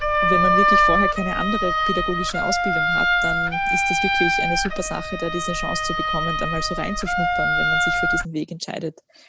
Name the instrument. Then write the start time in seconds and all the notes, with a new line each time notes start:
oboe
0.00 D5
1.14 D#5
2.33 F5
3.51 G5
4.70 D#5
7.05 F5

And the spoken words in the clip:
Und wenn man wirklich vorher keine andere pädagogische Ausbildung hat, dann ist das wirklich eine super Sache, da diese Chance zu bekommen, da mal so reinzuschnuppern, wenn man sich für diesen Weg entscheidet.